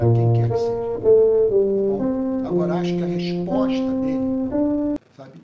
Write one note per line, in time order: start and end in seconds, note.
0.00 0.49 A#2
0.49 0.99 A#3
1.03 1.50 A3
1.50 1.98 G3
1.98 2.48 C4
2.49 3.49 F3
3.50 4.50 C4
4.51 4.96 D4